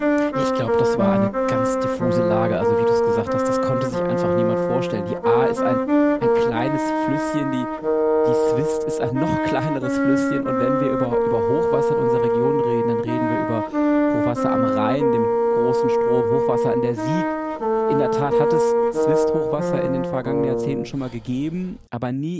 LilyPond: \new Staff \with { instrumentName = "bassoon" } { \time 4/4 \tempo 4 = 92 d'8 c'8 ais8 g8 c'4 f4 | ais4 c'4 f2 | ais8 c'8 d'8 ais8 dis'2 | dis2 dis'4 cis'4 |
c'4 ais2. | dis'4 d'4 c'4 ais4~ | ais2 dis'4 a4 | ais4 dis4 f4 ais,4 | }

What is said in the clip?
Ja, ich glaube, das war eine ganz diffuse Lage. Also wie du es gesagt hast, das konnte sich einfach niemand vorstellen. Die A ist ein, ein kleines Flüsschen, die, die Swist ist ein noch kleineres Flüsschen. Und wenn wir über, über Hochwasser in unserer Region reden, dann reden wir über Hochwasser am Rhein, dem großen Strom, Hochwasser an der Sieg. In der Tat hat es Swist-Hochwasser in den vergangenen Jahrzehnten schon mal gegeben, aber nie